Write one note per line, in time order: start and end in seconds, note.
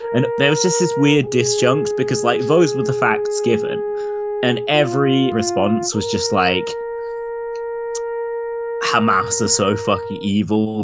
0.00 1.18 A#4
1.22 4.73 G#4
4.73 5.91 F4
5.92 10.33 A#4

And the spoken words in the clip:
And there was just this weird disjunct because, like, those were the facts given. And every response was just like, Hamas are so fucking evil.